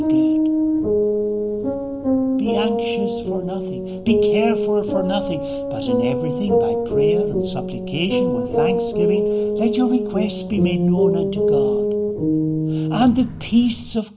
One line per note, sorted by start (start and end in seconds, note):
0.00 0.81 D#4
0.83 1.63 G#3
1.63 2.03 C#4
2.03 2.44 C4
2.45 3.24 A#3
3.24 4.05 F#3
4.06 4.87 G#3
4.88 5.86 C#4
5.86 6.47 B3
6.48 6.88 A#3
6.89 7.30 G#3
7.32 8.09 F#3
8.09 8.50 B3
8.52 8.92 A#3
8.92 10.12 G#3
10.12 10.52 F#3
10.57 10.96 F3
10.96 11.34 G3
11.34 12.15 G#3
12.17 12.98 D#3